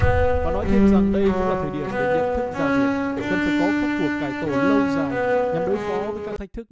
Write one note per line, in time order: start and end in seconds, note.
0.00 0.63 B3
0.64 1.27 G3
1.27 1.91 F#3
1.91 2.54 B3
2.54 3.17 C#4
3.20 4.47 D4
4.48 5.10 C#4
5.10 5.74 B3
5.74 6.36 G#3